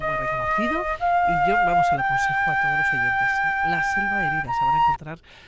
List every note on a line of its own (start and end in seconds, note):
0.00 0.98 D#5
0.99 1.97 F5
1.97 4.45 G5
4.46 4.96 A#5